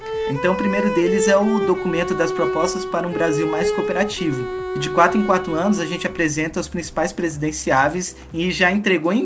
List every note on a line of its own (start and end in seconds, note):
0.00 0.34 A4
0.34 1.03 B4
1.03 1.37 A4
1.42 1.74 G4
1.74 3.10 F#4
3.10 4.13 G#4
4.17 6.24 F#4